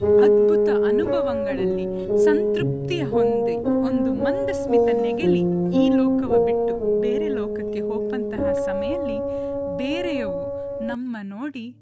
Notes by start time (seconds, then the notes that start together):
0.00 G#3
1.05 C#4
1.57 F#3
2.08 G#3
2.60 C#3
3.11 A#3
3.64 C4
4.18 C#4
4.68 A#3
5.21 F3
5.72 C4
6.29 A#3
6.79 G#3
8.37 C#4